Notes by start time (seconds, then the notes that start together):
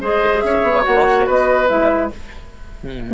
0.00 G#3 G#4 C5 D#5
0.40 C#4 C#5 E5
0.62 B3
0.81 A#3 F#4 F#5
1.26 B3 B4 D#5
1.67 G#3 E4 E5